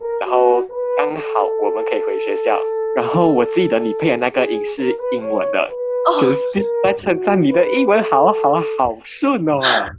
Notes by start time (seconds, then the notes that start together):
0.00 A#4
0.23 F#4
0.69 B4
1.14 A4
4.32 G#4
4.77 A#4
4.98 B4
5.20 C#5
5.68 B4
6.56 A#4
7.03 F#4
7.48 B4
7.94 A4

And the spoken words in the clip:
然后刚好我们可以回学校，然后我记得你配的那个音是英文的，哦，可是在称赞你的英文好好好顺哦，